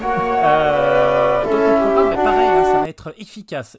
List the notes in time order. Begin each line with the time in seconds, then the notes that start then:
0.00 A#3 F#4 C#5 F#5
0.71 B3 B4 D5
1.42 C#4 E4 A4 E5
1.78 G4
2.14 D4 F#4 F#5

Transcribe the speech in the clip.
Euh, donc au programme, ben, pareil, hein, ça va être efficace.